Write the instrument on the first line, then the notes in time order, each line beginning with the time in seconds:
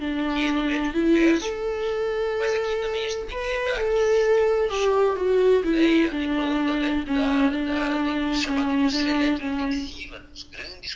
viola
0.00 D4
0.93 E4
1.40 A4
3.31 B4
3.76 A4
4.69 G4
5.16 F#4
5.63 E4
6.11 D4
7.07 C#4
7.51 D4
8.46 C#4
8.92 D4
9.40 C#4